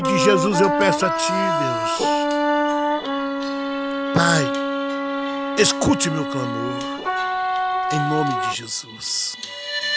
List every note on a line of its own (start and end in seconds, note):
0.00 0.50 C4
0.51 1.00 D4
1.00 2.00 E4
2.01 3.01 D4
3.02 7.02 C#4
7.05 8.55 F#4